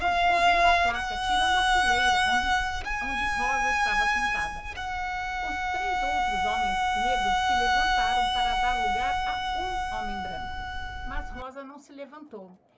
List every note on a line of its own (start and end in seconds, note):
0.00 0.93 F5
0.93 2.84 F#5
2.84 4.74 G#5
4.76 11.42 F#5